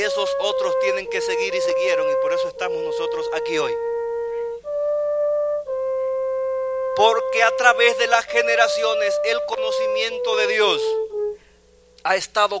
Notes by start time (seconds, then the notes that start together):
0.00 C#5
0.48 C5
1.04 A#4
1.49 C5
2.56 A#4
4.64 D5
5.66 C5
8.27 D5
9.54 C5
10.07 B4
10.59 A4
11.09 G#4